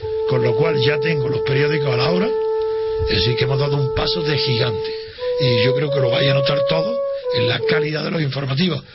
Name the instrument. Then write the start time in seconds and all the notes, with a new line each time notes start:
horn
0.00 A4
5.18 B4
5.85 C#5
7.22 B4
7.59 A4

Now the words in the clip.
con lo cual ya tengo los periódicos a la hora, es decir, que hemos dado un paso de gigante. Y yo creo que lo vaya a notar todo en la calidad de los informativos.